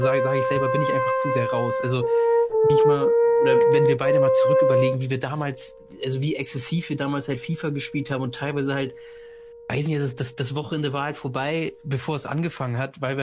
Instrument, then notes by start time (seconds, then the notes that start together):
horn
0.00 C5
1.99 A#4
2.50 A4
2.99 A#4
4.01 C5
4.99 A#4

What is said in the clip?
sage sag ich selber, bin ich einfach zu sehr raus. Also wie ich mal, oder wenn wir beide mal zurück überlegen, wie wir damals, also wie exzessiv wir damals halt FIFA gespielt haben und teilweise halt, weiß nicht, das, das, das Wochenende war halt vorbei, bevor es angefangen hat, weil wir